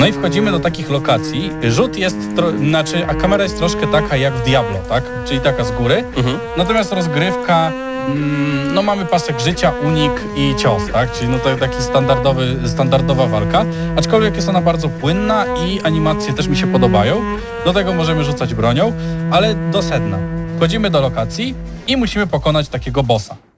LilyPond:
\new Staff \with { instrumentName = "cello" } { \time 4/4 \tempo 4 = 88 cis4 dis2 gis,4 | dis4 gis4 ais4 b4~ | b4 ais4 b4 c'4 | cis'4 ais4 b4 gis4 |
ais4 b4 e2~ | e2 b4 gis4 | fis4 gis8 ais8 b4 e4~ | e1 | }